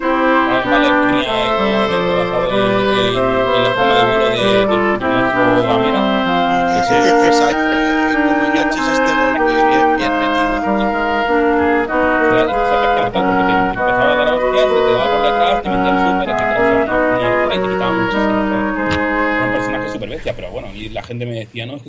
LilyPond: <<
  \new Staff \with { instrumentName = "flute" } { \time 4/4 \tempo 4 = 96 c''4 d''4 e''4 d''4~ | d''4 e''4 f''8 e''8 d''4 | e''2 f''2 | g''2 gis''4 g''4 |
f''2. dis''4 | f''4 fis''4 dis''2 | f''4 fis''4 e''4 dis''4 | cis''4 dis''8 cis''8 c''2 | }
  \new Staff \with { instrumentName = "oboe" } { \time 4/4 g'2 c''2 | b'4 c''2 b'8 a'8 | g'4 c''2 ais'4~ | ais'2 c''4 g'4 |
c''4 ais'4. gis'8 fis'4 | b'4 ais'4 fis'4 b'4~ | b'4 ais'4 gis'4 fis'8 gis'8 | ais'2 gis'2 | }
  \new Staff \with { instrumentName = "clarinet" } { \time 4/4 e'4 d'4 a'2 | g'2 a'4 g'8 f'8 | e'8 d'8 c'2 d'4 | dis'1~ |
dis'2 d'4 dis'4 | gis'4 cis'4 b4 fis'4 | gis'4 cis'4 b8 cis'8 dis'8 f'8 | fis'8 e'8 dis'2. | }
  \new Staff \with { instrumentName = "bassoon" } { \time 4/4 c'4 b4 a8 g8 f4 | g4 c'8 b8 a4 g4 | c'8 b8 a8 g8 f4 ais4 | dis'4 d'4 c'4 ais4 |
gis4 g8 gis8 ais4 b8 ais8 | gis4 fis4 b4. ais8 | gis4 fis4 gis8 ais8 b4 | fis4 g4 gis2 | }
>>